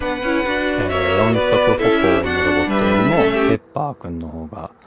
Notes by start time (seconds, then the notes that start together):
0.00 B3 D4 B4 F#5
0.23 C#4 E4
0.46 D4 F#4
0.89 A#3 C#5 E5
1.33 B3 B4 D5
1.78 C#4 E4 A4 E5
2.01 G4
2.23 D4 F#4 F#5
2.66 G3 B4 E5
3.14 A3 C#4 A4
3.33 G4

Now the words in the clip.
えー、四足歩行のロボットよりもペッパーくんの方が